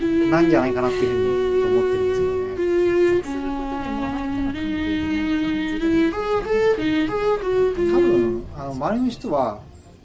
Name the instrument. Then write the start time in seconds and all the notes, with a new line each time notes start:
viola
0.00 E4
0.63 F#4
2.57 F4
3.25 C#4
4.54 D#4
5.80 E4
6.12 G#4
6.45 A4
6.78 D#4
7.08 G#4
7.42 F#4
7.76 F4